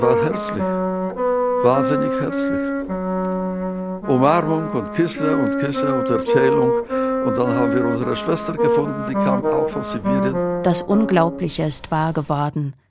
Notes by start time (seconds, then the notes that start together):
0.00 A#3
0.30 G#3
0.57 F#3
1.15 B3
1.70 C4
2.27 C#4
2.88 F#3
4.01 G#3
5.14 C#4
5.72 C4
6.25 A#3
6.89 C4
7.41 C#4
7.99 G#3
8.56 A#3
8.82 G#3
9.12 G3
9.41 D#3
9.70 G#3
10.03 G3
10.31 F3
10.87 C#3